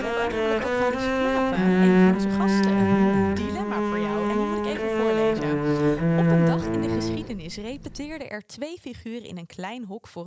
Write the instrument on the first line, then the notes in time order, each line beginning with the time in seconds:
cello
0.00 A#3
0.31 A3
0.62 B3
0.93 C4
1.55 F#3
2.14 G3
3.37 G#3
4.77 A3
5.37 D3
5.99 E3
6.60 A2